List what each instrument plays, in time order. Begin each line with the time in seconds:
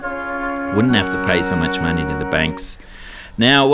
0.00 bassoon C#3, clarinet C#4, oboe F4, flute C#5
0.86 bassoon F#3, oboe F#4, flute A#4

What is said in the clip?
Wouldn't have to pay so much money to the banks. Now,